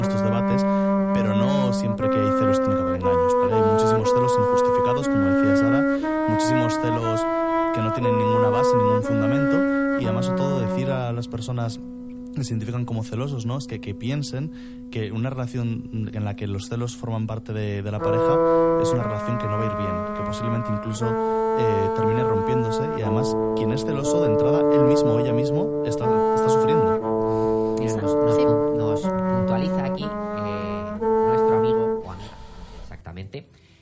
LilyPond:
\new Staff \with { instrumentName = "bassoon" } { \time 4/4 \tempo 4 = 60 g2 c'4 b8 a8 | b4 cis'4 dis'4 e'4 | b4 cis'4 fis4 b4~ | b1~ |
b2 e4 gis4~ | gis4 a2 a,4 | d2 a4 a,4 | d4 fis4 gis4 a4 | }